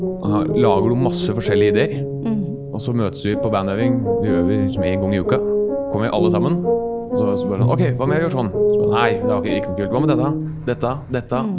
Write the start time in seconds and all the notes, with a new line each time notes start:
0.00 F#3
0.23 D#3
0.48 G#3
0.75 F#3
0.98 F3
1.20 F#3
1.44 G#3
1.91 C#3
3.32 C#4
3.79 C4
4.05 A#3
4.26 C4
4.76 C#4
5.24 G#3
5.68 C#4
6.16 F3
6.63 A#3
7.10 B3
7.58 B2
8.05 F#3
8.53 G#3
9.00 A#3
9.21 B3
9.48 C#4
9.95 D#3